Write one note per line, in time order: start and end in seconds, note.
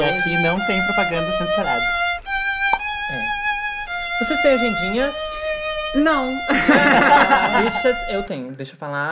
0.00 0.55 G5
0.57 1.12 F5
1.14 1.63 D#5
1.63 2.18 F5
2.25 2.79 G5
2.79 3.86 G#5
3.86 4.96 F5
4.97 6.07 D#5
6.10 8.27 F5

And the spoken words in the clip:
E aqui gente- não tem propaganda censurada. É. Vocês têm agendinhas? Não. Listas? Eu tenho, deixa eu falar.